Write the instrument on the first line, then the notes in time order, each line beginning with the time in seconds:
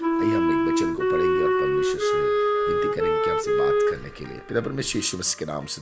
clarinet
0.00 E4
0.97 F#4
1.97 G#4
2.97 A4
3.44 G#4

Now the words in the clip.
आइए हम एक वचन को पढ़ेंगे और परमेश्वर से विनती करेंगे कि हमसे बात करने के लिए। पिता परमेश्वर यीशु मसीह के नाम से